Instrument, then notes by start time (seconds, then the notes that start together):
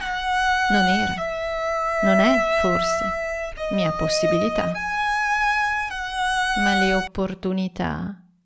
violin
0.00 F#5
1.17 E5
3.56 D#5
4.74 G#5
5.90 F#5